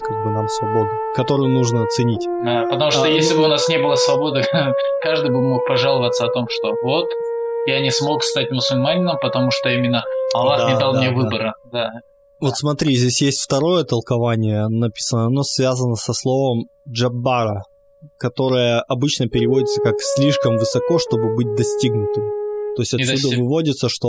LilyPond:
\new Staff \with { instrumentName = "horn" } { \time 4/4 \tempo 4 = 84 a'2 ais'4 f'4 | ais'4 b'4 cis''4 b'4~ | b'4 ais'2. | cis''2 c''4. cis''8~ |
cis''1~ | cis''1~ | cis''2. gis'4 | cis''4 b'8 a'8 gis'2 | }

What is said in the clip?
как бы нам свободу, которую нужно ценить. Да, потому что а, если ну... бы у нас не было свободы, каждый бы мог пожаловаться о том, что вот, я не смог стать мусульманином, потому что именно Аллах да, не дал да, мне выбора. Да. Да. Вот смотри, здесь есть второе толкование написано, оно связано со словом джаббара, которое обычно переводится как слишком высоко, чтобы быть достигнутым. То есть отсюда достиг... выводится, что